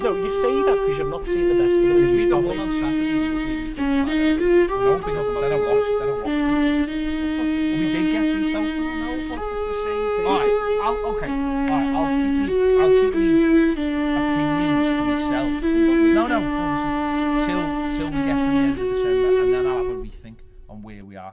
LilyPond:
\new Staff \with { instrumentName = "viola" } { \time 4/4 \tempo 4 = 96 g'2 f'2 | dis'2 cis'8 dis'8 f'8 g'8 | gis'2 d'4 dis'4~ | dis'2. gis'4~ |
gis'2 cis'2 | fis'4 e'4 d'2~ | d'4 e'4 d'2~ | d'4 cis'4 fis'2 | }